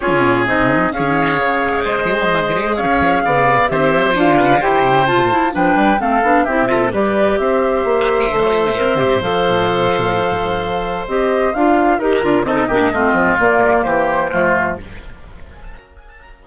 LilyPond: <<
  \new Staff \with { instrumentName = "flute" } { \time 4/4 \tempo 4 = 130 cis''4 dis''4 f''2 | dis''2 f''2 | e''4 f''4 g''4 a''4 | g''4 f''4 e''4 d''4 |
e''1 | f''1 | dis''4 f''4 ais'4 dis''4~ | dis''4 d''4 c''2 | }
  \new Staff \with { instrumentName = "oboe" } { \time 4/4 gis'2 cis''2 | c''2 cis''4 d''4 | c''4. b'8 c''2 | b'4 a'4 g'8 a'8 b'4 |
c''1~ | c''1~ | c''2 ais'4 a'8 g'8 | f'2 g'4 f'4 | }
  \new Staff \with { instrumentName = "clarinet" } { \time 4/4 f'4 dis'4 gis'2~ | gis'1 | g'4 f'4 g'4 f'8 e'8 | d'4 c'8 d'8 e'8 f'8 g'4~ |
g'2 a'4 ais'8 g'8 | a'1 | g'4 f'4 g'8 f'8 dis'8 d'8 | c'4 ais2 a4 | }
  \new Staff \with { instrumentName = "bassoon" } { \time 4/4 cis'4 c'4 cis'4 cis4 | gis2 cis'4 b4 | c'4 d'4 e'4 f'4 | f8 g8 a8 b8 c'4 g4 |
c'4 ais4 a4 c'4 | f1 | c'4 d'4 dis'8 d'8 c'8 ais8 | a8 f8 ais4 e4 f4 | }
>>